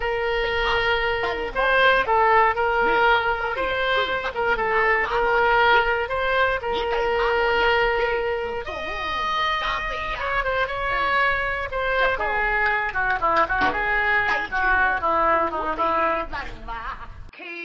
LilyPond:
\new Staff \with { instrumentName = "oboe" } { \time 4/4 \tempo 4 = 118 ais'2. c''4 | a'4 ais'2 c''4~ | c''8 ais'8 a'4 ais'2 | c''4 ais'2.~ |
ais'4 dis''2. | cis''8 c''8 cis''2 c''4 | gis'4. fis'8 e'8 fis'8 gis'4~ | gis'8 fis'4 e'4 dis'8 e'4 | }